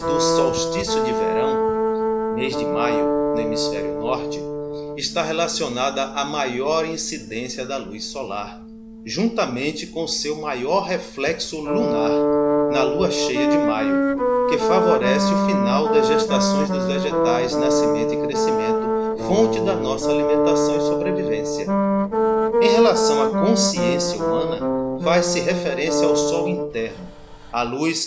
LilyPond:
\new Staff \with { instrumentName = "bassoon" } { \time 4/4 \tempo 4 = 72 e4 a2 d4~ | d2 a2~ | a1~ | a2 d2 |
d'8 cis'8 b8 a8 g4 a8 g8 | fis8 e8 d4 a4 a,4 | d2 g8 a8 ais8 a8 | g8 f8 e8 c8 f4 d4 | }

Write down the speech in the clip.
do solstício de verão, mês de maio, no hemisfério norte, está relacionada à maior incidência da luz solar, juntamente com seu maior reflexo lunar na lua cheia de maio, que favorece o final das gestações dos vegetais, nascimento e crescimento, fonte da nossa alimentação e sobrevivência. Em relação à consciência humana, faz-se referência ao sol interno, a luz